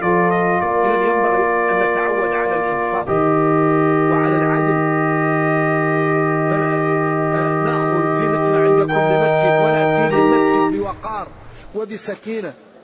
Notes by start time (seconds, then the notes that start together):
0.00 F3 F4 A4 D5
0.30 D#5
0.60 A#3 A#4 D5
3.06 D#3 G4 D#5
8.25 G4
8.88 D#4 A#4 G5
10.10 D#4 G4 A#5